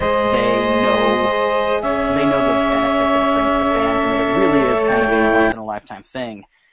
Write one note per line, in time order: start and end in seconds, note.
0.00 1.83 G#3
0.00 3.70 G#4
0.00 1.82 C5
0.00 1.81 D#5
1.81 4.58 C#4
1.81 5.51 C#5
1.81 4.81 E5
3.70 5.07 A4
4.58 5.50 A3
4.87 5.52 G5
5.07 5.52 E4